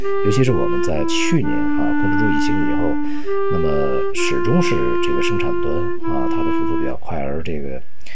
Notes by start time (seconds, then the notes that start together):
0.00 G4
0.44 F4
0.92 E4
1.39 D4
3.23 G4
4.14 F4
6.00 E4